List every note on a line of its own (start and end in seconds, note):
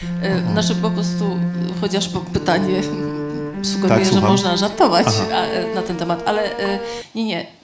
0.01 2.36 F3
2.36 3.53 D3
3.53 4.71 G3
4.71 5.89 A3
5.91 7.02 A#3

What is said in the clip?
E, Znaczy po prostu, chociaż pytanie sugeruje, Tak, że można żartować Aha. e, na ten temat, ale e, nie, nie.